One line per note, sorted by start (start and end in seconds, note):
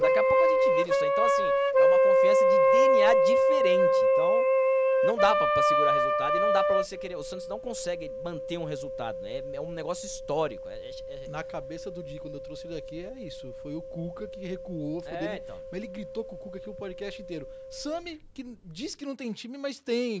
0.00 0.86 C5
0.88 1.73 C#5
1.73 5.15 C5
5.16 6.86 D5
6.86 18.00 C5